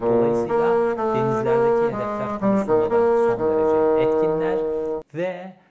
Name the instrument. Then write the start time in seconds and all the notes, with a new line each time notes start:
bassoon
0.00 A#2
0.48 A#3
0.96 A3
1.44 A#3
1.91 G#3
2.40 G3
2.66 D#3
2.88 A#3
3.37 D#3